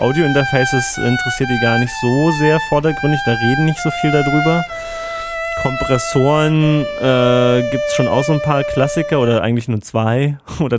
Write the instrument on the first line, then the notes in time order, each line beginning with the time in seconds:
violin
0.00 G5
0.93 F#5
1.41 G5
1.86 A5
2.83 G5
3.76 F5
4.68 E5
6.60 D5